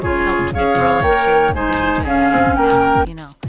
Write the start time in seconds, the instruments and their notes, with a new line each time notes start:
0.00 bassoon C#3, clarinet F4, oboe G#4, flute C#5
0.53 bassoon C#4, clarinet G#4, oboe C#5, flute F5
0.77 bassoon C4
1.02 bassoon A#3, clarinet A#4, flute G5
1.53 bassoon G#3, clarinet D#4, oboe C5, flute G#5
2.03 bassoon C#4, clarinet C#4, oboe G#4, flute F5
2.31 bassoon C4
2.55 bassoon A#3, oboe A#4, flute G5